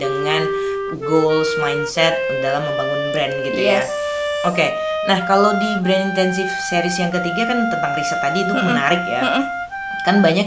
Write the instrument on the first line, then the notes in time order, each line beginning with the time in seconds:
clarinet
0.00 G4
0.99 A4
1.27 A#4
1.95 C5
2.58 D5
3.24 C5
3.87 D5
4.51 D#5
5.17 F5
5.82 G5
7.10 F5
9.69 G5